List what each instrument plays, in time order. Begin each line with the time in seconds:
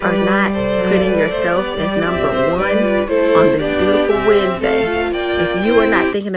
0.00 cello G3, viola G4, violin B4 D5
0.52 viola A4, violin C5
0.76 cello F#3
1.03 cello G3, violin B4
1.30 cello A3, violin C5
1.52 cello B3, viola G4, violin D5
1.77 cello G3
2.05 cello C4, violin E5
2.31 violin C5
2.57 cello G3, violin B4 D5
2.80 viola F4
3.08 cello A3, viola E4, violin A4 C5
3.58 cello B3, viola D4, violin G4 D5
4.07 viola C4, cello C4, violin E5
4.59 cello A3, violin A4 F5
4.85 viola F4
5.11 cello A#3, violin D5 G5
5.64 cello C4, viola E4, violin C5
5.91 violin G4